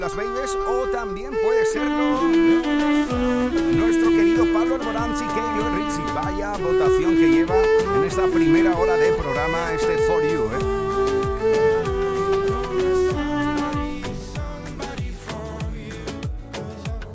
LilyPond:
\new Staff \with { instrumentName = "viola" } { \time 4/4 \tempo 4 = 137 g'2. a'4 | d'4 e'4 d'4 b4 | e'2. d'4~ | d'2. fis'4 |
e'4 a'4 g'8 fis'8 e'4 | a'4 b'4 a'2 | g'2 a'4 g'4~ | g'4 fis'4 d'2 | }